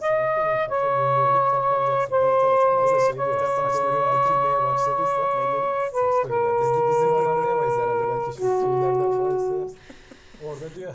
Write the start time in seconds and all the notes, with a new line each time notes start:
0.00 D#5
0.68 C#5
2.10 C5
3.16 C#5
5.91 B4
6.28 A#4
8.36 F#4